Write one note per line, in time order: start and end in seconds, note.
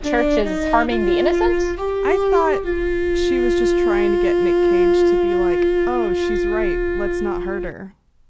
0.03 0.44 D4
0.44 0.88 D#4
0.90 1.77 F4
1.77 2.64 G4
2.64 7.71 F4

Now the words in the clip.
church is harming the innocent. I thought she was just trying to get Nick Cage to be like, "Oh, she's right. Let's not hurt her."